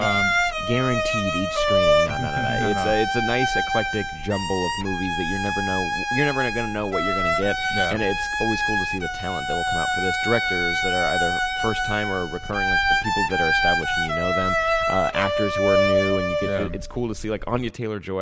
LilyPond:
\new Staff \with { instrumentName = "violin" } { \time 4/4 \tempo 4 = 115 f''4 dis''2 d''4 | g''1~ | g''16 ais''4 gis''2~ gis''8.~ | gis''4~ gis''16 e''4 fis''4 gis''8.~ |
gis''4~ gis''16 fis''2~ fis''8.~ | fis''1 | g''4 a''8 g''4 fis''8 e''4~ | e''4 d''2. | }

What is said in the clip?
Um, guaranteed each screening. No, none of that. No, it's no. a it's a nice eclectic jumble of movies that you're never know you're never going to know what you're going to get. Yeah. And it's always cool to see the talent that will come out for this. Directors that are either first time or recurring, like the people that are established and you know them. Uh, actors who are new and you get. Yeah. To, it's cool to see like Anya Taylor Joy.